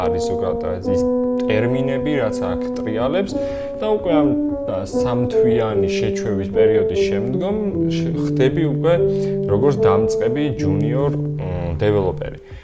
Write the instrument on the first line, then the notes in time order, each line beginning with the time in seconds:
tuba
0.00 A#3
0.84 B3
3.31 C#4
4.08 D4
4.48 C#4
4.92 B3
5.31 A3
5.71 G3
6.53 A3
6.93 G3
7.31 F#3
7.72 E3
8.12 D3
8.95 G3
9.76 A3
10.56 D3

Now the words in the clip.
არის ზოგადად ის ტერმინები, რაც აქ ტრიალებს და უკვე ამ სამთვიანი შეჩვევის პერიოდის შემდგომ ხდები უკვე როგორც დამწყები ჯუნიორ დეველოპერი.